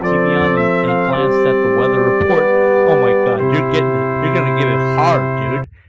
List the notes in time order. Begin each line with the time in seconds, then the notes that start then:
0.00 F3 C4 A4 D5
0.56 E5
0.87 F5
1.12 G3 G4 D5
2.25 B3
3.39 C3 E4 C5